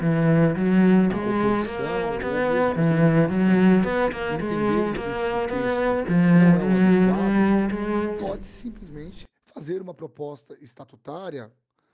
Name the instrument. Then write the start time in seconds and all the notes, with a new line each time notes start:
cello
0.00 E3
0.55 F#3
1.13 G#3
1.65 A#3
2.22 B3
2.75 E3
3.29 F#3
3.84 B3
4.11 A#3
4.40 G#3
4.96 A#3
5.49 B3
6.08 F3
6.59 F#3
7.14 G3
7.70 G#3